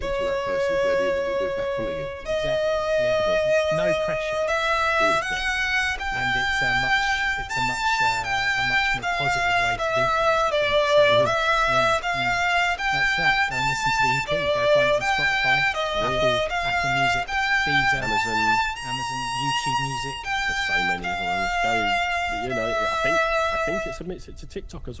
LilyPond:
\new Staff \with { instrumentName = "violin" } { \time 4/4 \tempo 4 = 80 cis''2. dis''4~ | dis''2 e''4 fis''4 | g''2 a''4 g''4 | f''4 e''4 d''4 e''4 |
f''4 g''4 a''4 d''4 | g''4 dis''4 f''4 g''4 | a''4 ais''2 g''4 | f''2 e''2 | }